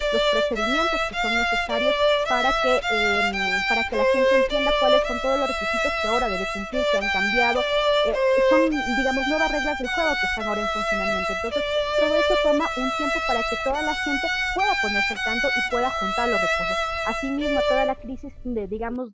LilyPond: \new Staff \with { instrumentName = "violin" } { \time 4/4 \tempo 4 = 107 d''4 e''4 f''4 d''4 | e''4 f''4 g''4 c''4 | d''4 e''2. | d''8 g''4 d''4 c''4 g''8~ |
g''4. fis''4 e''4.~ | e''8 d''2 e''4.~ | e''8 fis''4. g''4 fis''4 | e''2. d''4 | }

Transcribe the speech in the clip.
los procedimientos que son necesarios para que, em, para que la gente entienda cuáles son todos los requisitos que ahora debe cumplir, que han cambiado. Eh, son, digamos, nuevas reglas del juego que están ahora en funcionamiento. Entonces, todo eso toma un tiempo para que toda la gente pueda ponerse al tanto y pueda juntar los recursos. Asimismo, toda la crisis de, digamos,